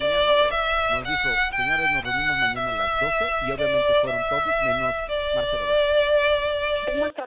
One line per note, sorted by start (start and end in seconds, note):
0.00 0.50 D5
0.50 1.01 E5
1.04 1.51 F#5
1.51 2.02 G5
2.04 2.55 F#5
2.55 3.57 E5
3.58 4.06 D5
4.06 5.08 E5
5.08 7.10 D5